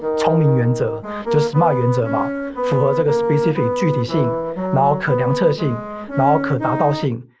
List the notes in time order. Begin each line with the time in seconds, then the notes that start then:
0.00 D#3
1.02 G#3
1.24 A#3
1.53 B3
2.02 C#4
2.54 B3
3.06 A#3
3.54 B3
4.07 E3
4.55 F#3
5.05 B3
5.57 G#3
6.07 C#4
6.59 D#4